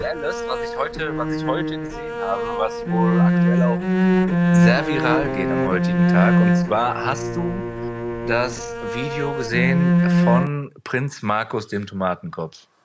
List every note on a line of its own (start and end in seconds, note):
0.00 0.95 A#3
0.97 1.90 D#3
1.90 2.86 A#3
2.86 3.80 F3
3.80 4.28 F#3
4.30 4.75 F3
4.75 5.23 D#3
5.23 5.69 C3
5.69 6.65 F3
6.67 8.56 A#2
8.56 9.51 A#3
9.53 10.47 F3